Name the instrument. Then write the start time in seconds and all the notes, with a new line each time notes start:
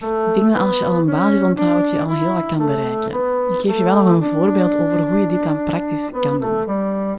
bassoon
0.01 A3
0.52 B3
1.06 C#4
1.56 D4
2.07 E4
2.58 A3
3.11 B3
3.67 A3
4.18 D4
6.12 B3
6.40 A3
6.66 G3